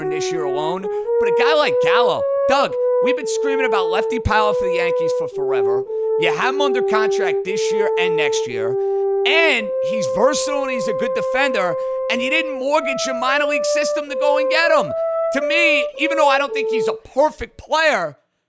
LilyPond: \new Staff \with { instrumentName = "horn" } { \time 4/4 \tempo 4 = 113 fis'4. gis'8 ais'4 b'4 | cis''4 b'4 a'2 | b'2 g'4 a'4 | g'2 a'2 |
g'2 c''2~ | c''1 | e''4 d''4. c''4 d''8 | e''4 d''4 cis''4 a'4 | }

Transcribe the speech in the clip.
and this year alone. But a guy like Gallo, Doug, we've been screaming about lefty power for the Yankees for forever. You have him under contract this year and next year and he's versatile and he's a good defender. And you didn't mortgage your minor league system to go and get him. To me, even though I don't think he's a perfect player,